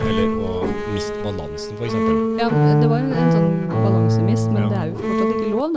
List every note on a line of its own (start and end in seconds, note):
0.00 0.61 A3
0.64 1.88 G#3
1.88 2.50 A3
2.50 3.12 D3
3.13 3.72 E3
3.72 4.97 A2
5.01 5.61 A3